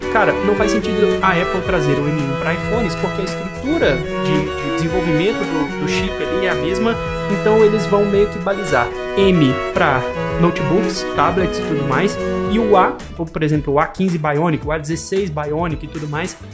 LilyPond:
<<
  \new Staff \with { instrumentName = "violin" } { \time 4/4 \tempo 4 = 148 b'4. cis''8 dis''4 e''4 | dis''4 e''2.~ | e''4 fis''4 cis''4 fis''4~ | fis''2~ fis''8 e''8 dis''4~ |
dis''8 e''2.~ e''8~ | e''4 fis''4 dis''4 e''4 | dis''4 cis''2 dis''4~ | dis''4 cis''2 b'4 | }
  \new Staff \with { instrumentName = "violin" } { \time 4/4 fis'4 g'4 a'4 b'4~ | b'1~ | b'2 ais'4 cis''4 | b'4 cis''8 b'8 ais'4 b'4~ |
b'1~ | b'4 cis''4 b'4 cis''4 | b'2 ais'8 gis'8 fis'4 | gis'2 fis'2 | }
  \new Staff \with { instrumentName = "viola" } { \time 4/4 d'4. e'8 fis'4 g'4 | fis'4 gis'2.~ | gis'4 fis'2~ fis'8 e'8 | dis'4 cis'4 fis'2~ |
fis'4 gis'2.~ | gis'4 fis'2.~ | fis'4 gis'4 fis'8 e'8 dis'8 cis'8 | b2 ais4 dis'4 | }
  \new Staff \with { instrumentName = "cello" } { \time 4/4 b8 a8 g4 fis4 e8 a8 | b4 e2.~ | e4 dis8 e8 fis4 ais4 | b4 ais4 fis4 b4 |
b,4 e2.~ | e4 ais4 b4 ais4 | b4 e4 fis4 b8 ais8 | gis8 fis8 e4 fis4 b,4 | }
>>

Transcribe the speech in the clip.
Cara, não faz sentido a Apple trazer o M1 para iPhones, porque a estrutura de, de desenvolvimento do, do chip ali é a mesma, então eles vão meio que balizar M para notebooks, tablets e tudo mais, e o A, por exemplo, o A15 Bionic, o A16 Bionic e tudo mais,